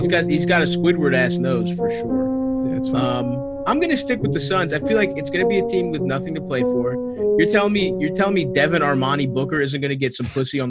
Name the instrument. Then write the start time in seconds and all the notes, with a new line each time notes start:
tuba
0.00 F3
1.78 A#3
2.09 C4
2.98 C#4
4.22 C#3
4.81 C#4
5.39 A#3
5.97 F#3
6.58 B3
7.16 G#3
7.78 F#3